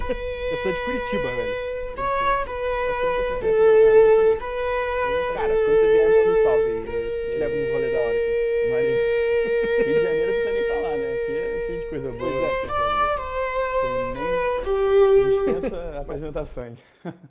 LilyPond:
\new Staff \with { instrumentName = "viola" } { \time 4/4 \tempo 4 = 123 b'1 | cis''4 b'2 a'4~ | a'4 b'2 a'4~ | a'2 ais'2~ |
ais'1~ | ais'1~ | ais'4 c''4 d''4 c''4~ | c''4 b'4 g'2 | }